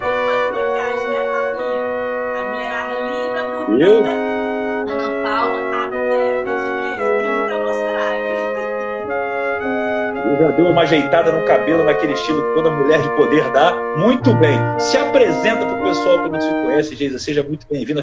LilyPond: <<
  \new Staff \with { instrumentName = "trumpet" } { \time 4/4 \tempo 4 = 114 d''4 fis''2 dis''4~ | dis''2.~ dis''16 fis''8.~ | fis''4~ fis''16 e''2 dis''8 e''16~ | e''16 fis''4 e''4 dis''4.~ dis''16~ |
dis''4~ dis''16 f''4 fis''4 f''8.~ | f''4~ f''16 dis''2 d''8.~ | d''2. ais'4 | f''2. g''4 | }
  \new Staff \with { instrumentName = "horn" } { \time 4/4 b'4 cis''8 b'8 cis''4 b'4~ | b'2.~ b'16 gis'8.~ | gis'2~ gis'16 fis'4.~ fis'16~ | fis'4~ fis'16 gis'8 ais'8 c''4.~ c''16~ |
c''4~ c''16 cis''4 dis''4 cis''8.~ | cis''4~ cis''16 c''2 ais'8.~ | ais'2. f'4 | ais'1 | }
  \new Staff \with { instrumentName = "trombone" } { \time 4/4 fis'1~ | fis'2.~ fis'16 dis'8.~ | dis'4~ dis'16 cis'2 b8.~ | b16 cis'4 b8 cis'8 dis'4.~ dis'16~ |
dis'16 gis'2.~ gis'8.~ | gis'2~ gis'16 fis'8. f'4~ | f'2. d'4~ | d'4 dis'4 f'4 dis'4 | }
  \new Staff \with { instrumentName = "tuba" } { \time 4/4 b4 ais2 b4~ | b2.~ b16 c'8.~ | c'4~ c'16 cis'4 ais4 b8.~ | b16 ais4 gis2~ gis8.~ |
gis4~ gis16 cis'4 c'4 cis'8.~ | cis'16 cis4 gis4 a4 ais8.~ | ais2. ais,4 | ais4 c'4 d'4 dis'4 | }
>>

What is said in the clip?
Tem que fazer maquiagem, né, Flavinha? A mulherada linda, bonita. Ana Paula, até 23h30 é o nosso horário. Eu já deu uma ajeitada no cabelo, naquele estilo que toda mulher de poder dá. Muito bem. Se apresenta para o pessoal que não se conhece, Geisa. Seja muito bem-vinda.